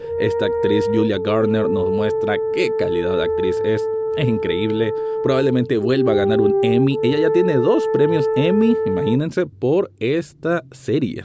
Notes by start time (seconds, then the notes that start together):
0.00 A#4
1.12 A4
5.78 G4
6.90 A4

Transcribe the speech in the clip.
esta actriz Julia Garner nos muestra qué calidad de actriz es es increíble. Probablemente vuelva a ganar un Emmy. Ella ya tiene dos premios Emmy, imagínense, por esta serie.